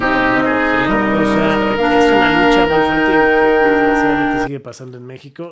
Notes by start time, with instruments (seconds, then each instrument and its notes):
0.00 bassoon C4, clarinet D#4, oboe G4, flute D#5
0.45 oboe G#4
0.87 bassoon G3, oboe A#4
1.77 bassoon A#3, clarinet D4, flute F5
2.68 bassoon D#3, clarinet D#4, flute G5
3.59 clarinet D4